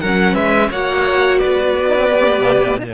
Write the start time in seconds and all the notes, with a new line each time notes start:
0.00 F#3 C#4 A#4 F#5
0.34 G#3 B4 E5
0.69 A#3 F#4 C#5 F#5
1.38 B3 B4 D5
2.10 G4